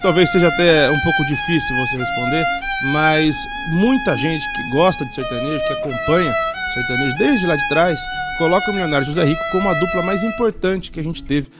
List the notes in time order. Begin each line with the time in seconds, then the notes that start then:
0.00 F5
0.66 G5
1.31 G#5
1.98 F5
2.61 G5
3.28 G#5
5.19 D#5
5.90 E5
6.53 F#5
7.16 G#5
7.84 F#5
9.15 E5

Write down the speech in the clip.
talvez seja até um pouco difícil você responder, mas muita gente que gosta de sertanejo, que acompanha sertanejo desde lá de trás, coloca o Milionário José Rico como a dupla mais importante que a gente teve